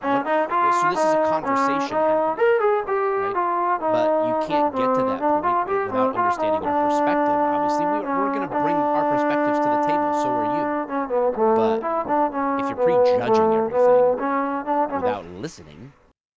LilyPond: \new Staff \with { instrumentName = "trombone" } { \time 4/4 \tempo 4 = 127 cis'8 dis'8 f'4 dis'4 cis'4 | dis'4 ais'8 gis'8 g'4 f'4 | dis'4. d'8 c'4 d'8 f'8 | g'8 c'8 f'8 dis'8 d'2~ |
d'4 cis'4 d'2~ | d'2. cis'8 b8 | a4 e'8 d'8 cis'4 b4 | a4 b4 cis'4 d'8 cis'16 b16 | }